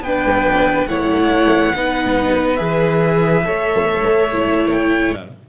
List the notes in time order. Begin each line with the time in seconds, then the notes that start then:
0.00 B3 B4 G5
0.06 D4
0.86 A3 E4 C#5 F#5
1.74 B3 D#4 B4
2.56 E3 G#4 E5
3.43 A3 A4 C#5
4.31 E4
4.71 G5